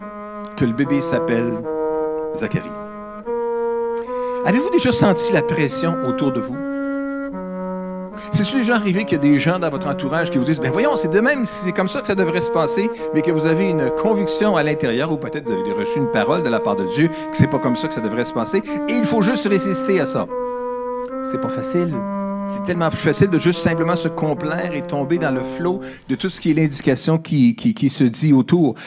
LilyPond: \new Staff \with { instrumentName = "bassoon" } { \time 4/4 \tempo 4 = 74 gis4 e4 dis4 gis4 | ais4 b4 ais4 c'4 | cis'4 fis4 gis4 cis4 | fis8 f8 dis4 gis4 ais4 |
dis2. ais4~ | ais4 dis'2 d'4 | c'4 b4 c'4 g4 | gis4 e4 f4 c4 | }